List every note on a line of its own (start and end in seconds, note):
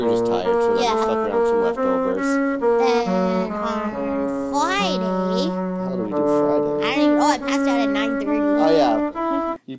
0.00 0.40 A#2
0.43 0.85 A#3
0.85 1.29 A3
1.31 1.74 A#3
1.75 2.15 C4
2.15 2.58 C#4
2.60 3.03 A#3
3.05 3.48 F#3
3.48 3.90 G#3
3.90 4.77 C#3
4.78 6.08 F#3
6.09 6.93 D3
6.93 7.36 D4
7.40 8.25 C#4
8.25 9.11 D4
9.14 9.56 E4